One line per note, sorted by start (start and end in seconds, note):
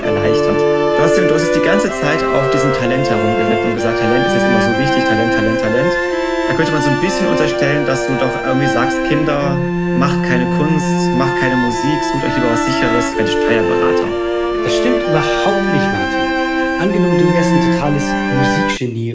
0.00 0.95 D3
0.00 1.88 F4
0.00 1.39 A4
0.00 1.87 D5
0.95 1.88 D4
1.39 1.86 B4
1.87 2.35 C4
1.87 2.82 G4
1.87 3.77 C5
1.87 2.81 E5
2.36 2.83 A#3
2.83 3.76 A3
2.83 4.70 F4
2.83 3.76 F5
3.76 4.23 A#3
3.76 4.71 D5
3.76 5.62 G5
4.27 4.70 G3
4.70 5.63 C4
4.70 5.63 E4
4.70 6.58 C5
5.62 6.10 F4
5.62 8.43 F4
5.62 7.49 A5
6.10 6.56 E4
6.56 7.03 D4
6.56 8.45 D5
7.03 7.50 C4
7.51 8.45 A#3
7.51 9.38 G5
8.43 9.38 C4
8.43 9.37 E4
8.43 12.17 C5
9.38 11.24 F3
9.38 12.19 F4
9.38 15.02 A5
11.24 11.71 F4
11.72 12.19 E4
12.17 12.67 D4
12.17 13.12 E4
12.17 13.11 E5
12.67 13.14 C#4
13.12 13.60 D4
13.12 15.93 F4
13.12 14.07 A4
13.60 14.07 C4
14.07 14.54 A#3
14.07 15.95 D5
14.56 15.01 A3
15.01 15.48 A#3
15.01 16.89 G5
15.49 15.96 G3
15.94 16.88 C4
15.94 16.88 E4
15.94 18.29 C5
16.88 17.82 F3
16.88 17.35 F4
16.88 17.82 A5
17.35 17.81 E4
17.82 18.76 G3
17.82 18.76 D4
17.82 18.77 G5
18.29 18.76 B4